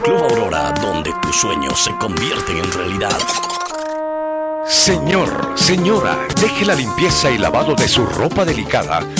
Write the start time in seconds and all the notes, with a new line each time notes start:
0.00 A#3
0.52 D4
1.06 F4
2.10 G4
3.18 F4
3.70 D#4
5.25 C#4
5.79 C4
6.31 C#4
6.85 F4
7.37 D#4
7.90 C#4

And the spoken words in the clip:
Club Aurora, donde tus sueños se convierten en realidad. Señor, señora, deje la limpieza y lavado de su ropa delicada